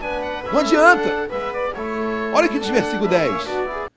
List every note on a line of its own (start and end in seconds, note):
0.00 0.44 B3
0.00 0.43 D4
0.00 0.65 B4
0.00 0.21 G#5
0.21 0.43 F#5
0.45 0.86 C#4
0.45 0.87 E4
0.45 0.84 E5
0.65 1.29 A4
0.84 1.29 D4
0.84 1.28 D4
0.84 1.27 F#5
1.28 1.75 G#3
1.28 1.71 B3
1.28 1.72 B4
1.28 1.52 E5
1.53 1.74 D5
1.74 2.61 A3
1.74 2.59 E4
1.74 3.04 A4
1.74 2.60 C#5
2.59 3.23 D4
2.59 3.03 D4
2.59 3.03 F#5
3.03 3.24 G#3
3.03 3.23 B4
3.03 3.46 E5
3.23 3.45 A#3
3.23 3.44 C#4
3.23 3.45 C#5
3.44 3.88 B3
3.44 3.65 D4
3.44 3.67 F#4
3.44 3.88 D5
3.65 3.87 E4
3.65 3.88 G#4